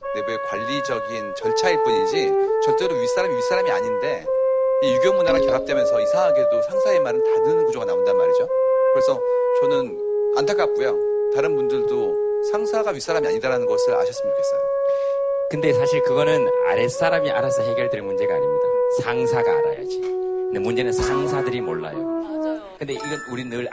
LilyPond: \new Staff \with { instrumentName = "horn" } { \time 4/4 \tempo 4 = 85 cis''2 a'4 g'8 a'8 | b'2 c''2 | d''4. c''8 a'4 b'4 | c''4 b'4 gis'2~ |
gis'2~ gis'8 a'8 b'4 | cis''2 b'2 | cis''4. b'4. ais'4 | fis'2. e'8 dis'8 | }